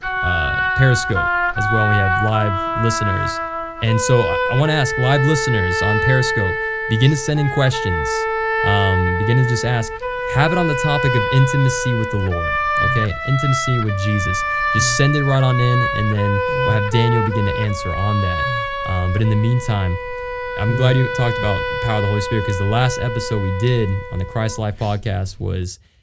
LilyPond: \new Staff \with { instrumentName = "oboe" } { \time 4/4 \tempo 4 = 78 fis'4. f'8 fis'4 e'4~ | e'4 b'4 a'2~ | a'4. gis'8 a'2~ | a'4 b'2. |
d''4 e''4 d''2 | cis''4 b'4 a'8 b'8 cis''4~ | cis''4 b'2.~ | b'1 | }